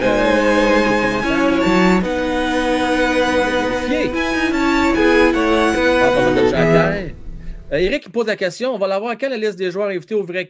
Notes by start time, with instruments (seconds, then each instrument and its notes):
0.00 cello G#3, viola D#4, violin C5 G#5
1.22 cello C#4, viola E4, violin C#5
1.59 cello F#3, violin A5
2.01 cello B3, viola D#4, violin B4 F#5
4.11 viola E4, cello E4, violin G#5
4.34 cello D#4
4.51 cello C#4, violin A5
4.57 violin C#5
4.94 cello B3, violin G#4 G#5
5.32 cello A3, violin C#5 F#5
5.73 cello B3, violin B4
6.12 cello B2, viola D#4
6.34 violin A4
6.54 cello E3, viola B3, violin G#4 E5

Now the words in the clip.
Euh, d'autres commentaires. Laissez-moi les vérifier. On, parle pas mal de Jack euh, Eric pose la question on va l'avoir quand la liste des joueurs invités au vrai